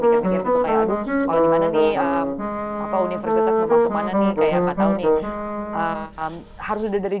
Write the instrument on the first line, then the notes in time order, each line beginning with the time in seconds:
bassoon
0.00 A#3
0.22 F#3
0.43 B3
0.66 A3
0.87 G#3
1.05 C#4
1.29 E3
1.72 D#3
1.93 C#3
2.38 G#3
3.24 A3
3.68 A#3
3.88 G#3
4.11 G3
4.36 D#3
4.50 F3
4.76 G3
5.02 D#3
5.21 G#3